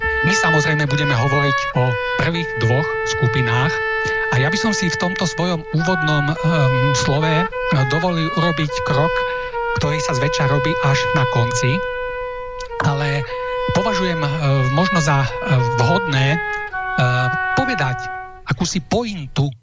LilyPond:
\new Staff \with { instrumentName = "oboe" } { \time 4/4 \tempo 4 = 104 a'4. b'8 cis''4 b'4 | a'1~ | a'2 fis'4 b'4~ | b'8 a'8 b'8 gis'8 cis''4 b'4~ |
b'8 ais'8 b'2.~ | b'2 ais'4 b'4~ | b'4 cis''4. b'8 ais'4 | gis'4 fis'2. | }